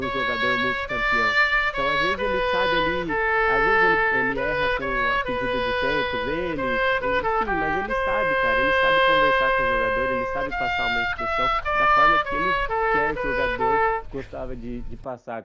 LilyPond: \new Staff \with { instrumentName = "oboe" } { \time 4/4 \tempo 4 = 137 cis''2 d''2 | cis''4 b'2 a'4~ | a'2 b'4 cis''4 | b'2. c''4 |
b'8 a'8 g'4 c''2~ | c''1 | f''4. e''4 d''4. | cis''4 a'4 b'4 a'4 | }